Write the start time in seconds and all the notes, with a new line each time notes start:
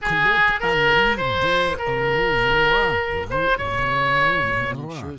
0.01 G#4
0.60 A#4
1.17 C5
1.78 A#4
3.30 C5
3.58 C#5